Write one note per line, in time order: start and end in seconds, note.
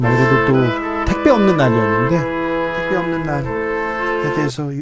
0.00 0.53 A3
0.00 3.98 E4
0.00 0.53 A4
0.00 0.53 C5
0.53 1.60 G#3
0.53 0.79 B4
0.53 1.06 E5
0.82 1.06 A4
1.06 1.59 B4
1.06 1.60 D5
1.59 2.11 A3
1.59 2.10 A4
1.59 2.10 C5
2.10 3.44 E3
2.10 3.43 G#4
2.10 3.43 B4
3.44 4.50 A3
3.44 4.50 A4
3.44 4.50 C5
3.98 4.50 F4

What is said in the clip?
말고도 또 택배 없는 날이었는데 택배 없는 날에 대해서